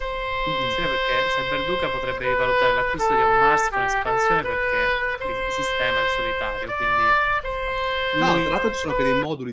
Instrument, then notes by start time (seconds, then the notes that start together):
oboe
0.00 C5
2.23 B4
2.98 A4
3.71 G4
4.05 A4
4.44 B4
5.20 C5
6.67 D5
7.43 C5
8.88 B4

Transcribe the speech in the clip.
Attenzione perché Cyberduca potrebbe rivalutare l'acquisto di On Mars con espansione perché il sistema è il solitario, quindi No, lui- tra l'altro ci sono anche dei moduli